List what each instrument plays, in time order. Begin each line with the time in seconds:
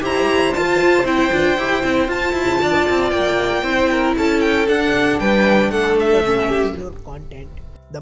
0.00 cello E4, viola G4, violin C5 A#5
0.53 viola F4, cello F4, violin A5
1.04 cello C4, viola E4, violin G5
1.31 cello D4, viola F4
1.57 cello E4, viola G4
1.82 cello C4, viola E4
2.08 cello F4, viola F4, violin A5
2.32 cello E4
2.60 cello D4, violin D5
2.89 cello C4
3.10 cello A#3, violin G5
3.62 cello C4, viola E4, violin C5
3.90 violin A#4
4.17 cello C#4, violin A4 A5
4.40 violin G5
4.68 cello D4, viola D4, violin F#5
5.19 cello G3, violin B4 G5
5.70 cello A3, violin A4 F#5
5.99 violin E5
6.24 viola C#4
6.47 violin G4